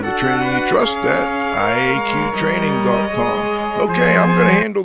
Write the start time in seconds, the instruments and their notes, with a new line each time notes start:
0.00 cello D4, saxophone F#4, trumpet A4, violin F#5
0.43 trumpet B4
0.76 saxophone G#4, trumpet C#5, violin F5
0.83 cello C#4
1.57 cello A#3, saxophone A#4
1.93 cello G#3
2.33 cello G3, violin D#5
3.09 cello G#3, saxophone G#4
3.87 cello F3, trumpet C5, violin G#5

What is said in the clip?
the training you trust at IAQtraining.com. Okay, I'm going to handle